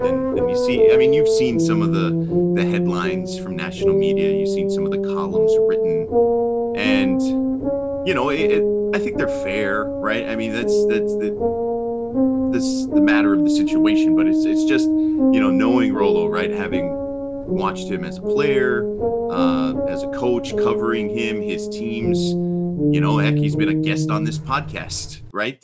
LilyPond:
\new Staff \with { instrumentName = "tuba" } { \time 4/4 \tempo 4 = 79 c'8 b8 a4 e4 f4 | fis4 g2 a4 | ais4 c'4 cis'4 gis4 | cis'2 gis4 ais4 |
c'4 d'4 dis'2 | c'4 gis4 cis'4 fis4 | gis4 ais8 c'8 cis'4 gis4~ | gis4 f4 d4 dis4 | }